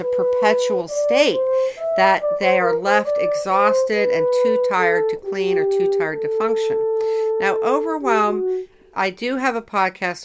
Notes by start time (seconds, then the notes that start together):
0.00 B4
0.88 D5
1.30 C5
1.76 E5
2.20 D5
2.41 C5
2.61 A#4
2.84 C5
3.04 D5
3.50 C5
3.91 B4
4.76 A4
5.23 G4
6.09 A4
8.01 G4
8.24 F#4